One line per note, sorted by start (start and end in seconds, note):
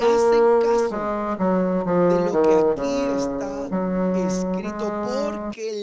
0.00 0.90 A#3
0.90 1.36 G#3
1.38 1.84 F#3
1.85 2.31 F3
2.31 2.75 D#3
2.75 3.67 C#3
3.70 4.62 F#3
4.62 5.53 G#3